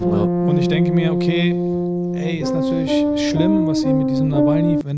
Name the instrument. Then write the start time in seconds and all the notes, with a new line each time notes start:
tuba
0.00 F3
2.41 C4
2.87 D4
3.35 D#4
3.83 C4
4.33 D4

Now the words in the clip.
Ja. Und ich denke mir, okay, ey, ist natürlich schlimm, was sie mit diesem Nawalny, wenn